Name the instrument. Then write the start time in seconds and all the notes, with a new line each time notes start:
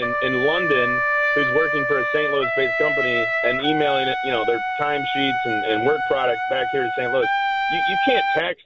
trumpet
0.01 D5
2.41 E5
3.63 F#5
7.21 G5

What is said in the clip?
in in London who's working for a St. Louis-based company and emailing it, you know, their timesheets and, and work product back here to St. Louis. You you can't tax,